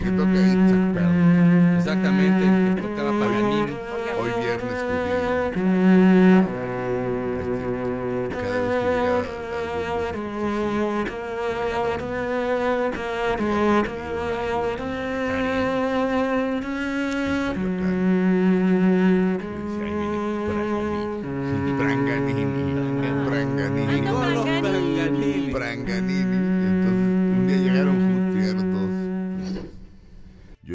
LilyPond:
\new Staff \with { instrumentName = "cello" } { \time 4/4 \tempo 4 = 65 fis4 f4 fis4 gis4 | ais4 b4 fis4 b,4~ | b,4 b4 ais4 gis4 | ais4 b4 ais8 gis8 ais4 |
c'2 cis'4 fis4~ | fis4 gis2 cis4~ | cis1 | fis1 | }